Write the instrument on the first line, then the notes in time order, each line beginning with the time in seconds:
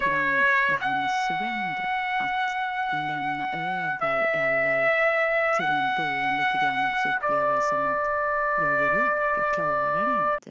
trumpet
0.00 C#5
0.80 F#5
4.00 E5
5.59 F#5
7.21 D5